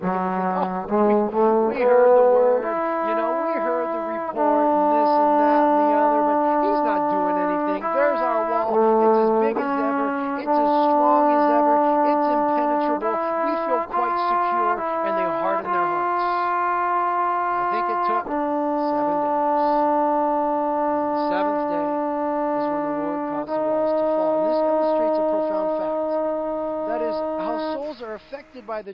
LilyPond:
\new Staff \with { instrumentName = "trombone" } { \time 4/4 \tempo 4 = 69 fis4 gis8 a8 b4 e'4~ | e'4 d'2.~ | d'4 e'4 a4 cis'4 | d'2. e'4 |
f'4 e'4 f'2~ | f'4 d'2.~ | d'2. dis'4~ | dis'1 | }